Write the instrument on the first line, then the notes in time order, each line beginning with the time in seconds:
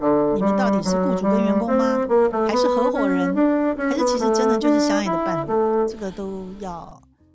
bassoon
0.00 D3
0.39 G3
0.84 F#3
1.22 G3
1.67 C4
2.08 A#3
2.32 A3
2.50 B3
2.92 C#4
3.34 D4
3.77 C#4
3.97 B3
4.19 A3
4.60 D4
5.05 E4
5.47 A3